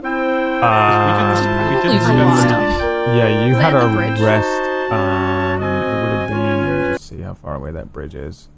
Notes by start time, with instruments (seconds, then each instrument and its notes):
0.00 bassoon C4, clarinet E4 C5, trumpet G5
0.70 bassoon F4, clarinet F4, trumpet A5
1.42 bassoon E4
2.08 bassoon D4, clarinet D5
2.79 bassoon A#3, trumpet G5
3.49 bassoon C4, clarinet E4 C5
4.20 bassoon D#4, clarinet F#4, trumpet A5
4.89 bassoon C#4, clarinet C#5
5.58 bassoon C4, clarinet D#5, trumpet G#5
6.29 bassoon C#4, clarinet F4 C#5
6.66 clarinet B4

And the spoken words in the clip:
'Cause we didn't- Um, we Probably didn't a while. sleep. yeah, you Is had that a the bridge? rest. Um, it would have been. Let me just see how far away that bridge is.